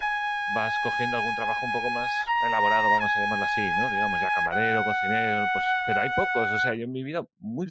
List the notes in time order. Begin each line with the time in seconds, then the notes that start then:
0.00 G#5
2.26 A#5
3.00 G#5
4.50 F#5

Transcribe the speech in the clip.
vas cogiendo algún trabajo un poco más elaborado, vamos a llamarlo así, ¿no? Digamos, ya camarero, cocinero, pues, pero hay pocos, o sea, yo en mi vida muy